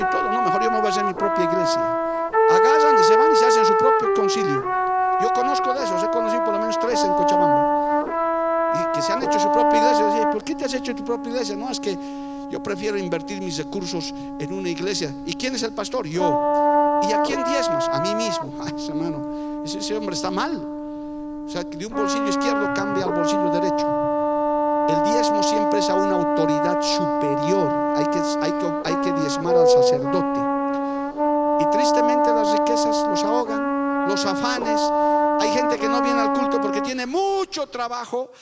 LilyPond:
\new Staff \with { instrumentName = "trombone" } { \time 4/4 \tempo 4 = 52 fis'4 e'4 a'4. g'8 | fis'4 e'4 d'4 e'4 | d'4 cis'2.~ | cis'2 d'4 e'4 |
d'2. cis'4 | d'1~ | d'4 cis'8 b8 cis'4 d'4~ | d'4 cis'4 d'4 cis'4 | }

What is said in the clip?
y todo? No, mejor yo me voy a hacer mi propia iglesia. Agarran y se van y se hacen su propio concilio. Yo conozco de esos, he conocido por lo menos tres en Cochabamba. Y que se han hecho su propia iglesia. Yo decía, ¿por qué te has hecho tu propia iglesia? No, es que Yo prefiero invertir mis recursos en una iglesia. ¿Y quién es el pastor? Yo. ¿Y a quién diezmas? A mí mismo. Ay, hermano, ese, hombre está mal. O sea, que de un bolsillo izquierdo cambia al bolsillo derecho. El diezmo siempre es a una autoridad superior. Hay que, hay que, hay que diezmar al sacerdote. Y tristemente las riquezas los ahogan, los afanes. Hay gente que no viene al culto porque tiene mucho trabajo.